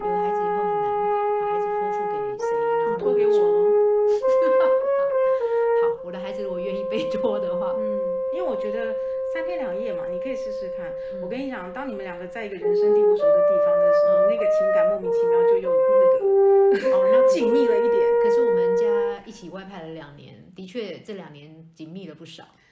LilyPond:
\new Staff \with { instrumentName = "horn" } { \time 4/4 \tempo 4 = 100 gis'1 | ais'4 gis'2 c''4 | cis''8 c''8 ais'4 c''2~ | c''1~ |
c''1~ | c''4 gis'4 d''2 | dis''4 ais'4 c''4 g'4 | c''4 ais'2. | }